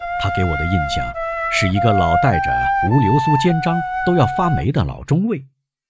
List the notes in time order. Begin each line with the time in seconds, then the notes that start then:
0.00 F5
1.14 E5
1.74 F5
2.31 G5
2.89 A5
3.46 F#5